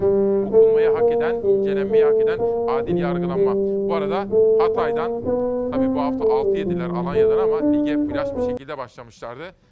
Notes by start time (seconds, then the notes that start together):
0.00 G3
0.51 A3
0.97 A#3
1.42 G3
1.89 A3
2.38 A#3
2.88 F3
3.33 G3
4.30 A3
4.74 A#3
5.25 B3
5.73 C4
6.19 A3
6.42 G3
6.65 F3
7.13 A3
7.59 D4
8.10 C#4
8.35 B3